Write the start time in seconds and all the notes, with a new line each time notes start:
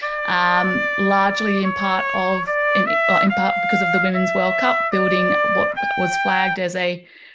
0.01 D5
1.63 C#5
2.46 D5
2.86 E5
3.29 F5
4.13 E5
4.91 D5
5.76 G5